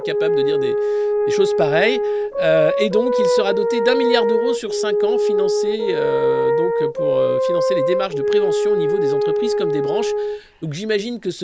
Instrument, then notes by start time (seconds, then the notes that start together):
horn
0.00 G#4
2.32 C#5
2.91 B4
3.45 A#4
4.66 G#4
5.78 A#4
6.95 C5
8.10 G#4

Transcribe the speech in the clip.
capables de dire des, des choses pareilles. Euh, et donc, il sera doté d'un milliard d'euros sur cinq ans, financé euh, donc pour euh, financer les démarches de prévention au niveau des entreprises comme des branches. Donc, j'imagine que ce